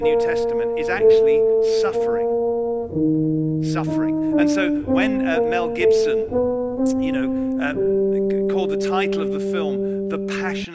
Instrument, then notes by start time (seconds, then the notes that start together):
tuba
0.00 A#3
0.97 A3
1.92 A#3
2.92 D#3
3.86 D#4
4.31 D4
4.87 C4
5.33 A#3
5.79 A3
6.31 B3
6.77 C4
7.74 G3